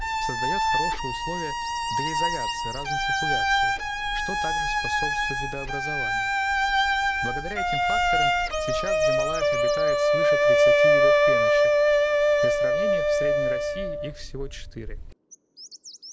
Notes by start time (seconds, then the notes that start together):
0.00 A5
0.97 A#5
2.84 G5
3.79 G#5
5.68 G5
7.55 F5
8.50 D#5
9.40 D5